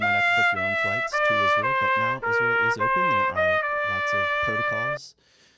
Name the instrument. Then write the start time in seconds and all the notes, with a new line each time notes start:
trumpet
0.00 F5
0.55 E5
1.12 D5
1.63 C5
2.22 A#4
2.79 C5
3.35 D#5
3.62 D5